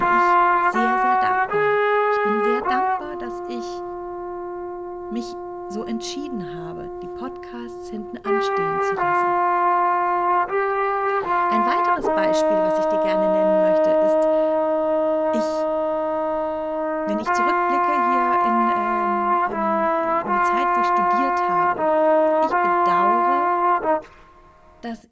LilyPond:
\new Staff \with { instrumentName = "trombone" } { \time 4/4 \tempo 4 = 80 f'4 fis'4 gis'4. fis'8 | f'1~ | f'2. g'4 | f'2 g'4 f'4 |
dis'1~ | dis'2. f'4~ | f'2 e'4 f'4~ | f'4 dis'4 f'4.~ f'16 dis'16 | }